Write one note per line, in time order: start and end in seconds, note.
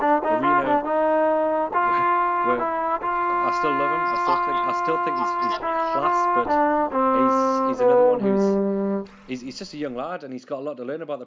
0.00 0.22 D4
0.23 0.42 D#4
0.42 0.64 F4
0.64 0.84 D4
0.84 1.71 D#4
1.73 2.58 F4
2.58 3.01 E4
3.01 5.60 F4
5.61 6.02 E4
6.02 6.45 F4
6.47 6.90 D4
6.91 7.76 C4
7.76 8.19 B3
8.19 9.05 G3